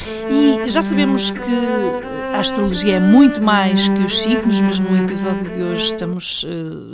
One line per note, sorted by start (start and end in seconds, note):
0.04 0.68 A3
0.68 1.36 G3
1.38 2.03 B3
2.03 2.71 C4
2.73 3.41 D4
3.42 4.10 G3
4.10 4.43 A3
4.43 4.75 G3
4.75 5.10 F#3
5.10 5.44 G3
5.47 6.13 A3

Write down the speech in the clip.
E já sabemos que a astrologia é muito mais que os signos, mas no episódio de hoje estamos uh,